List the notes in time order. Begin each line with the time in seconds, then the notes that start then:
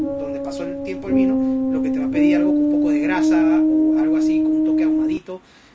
0.00 C#4
1.09 C4
2.12 D4
3.11 D#4